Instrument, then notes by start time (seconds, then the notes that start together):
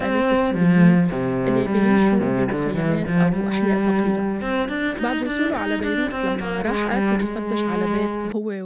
cello
0.00 C4
0.54 F3
1.11 C3
1.65 G3
2.20 C3
2.51 D3
2.74 E3
3.07 F3
3.32 G3
4.41 C4
4.68 D4
4.98 D#4
5.26 D4
5.56 D#4
5.83 D4
6.11 C4
6.39 A#3
6.65 G#3
6.91 G3
7.20 G#3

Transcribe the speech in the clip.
آلاف السوريين اللي بيعيشوا بمخيمات أو أحياء فقيرة. بعد وصوله على بيروت لما راح آسر يفتش على بيت هو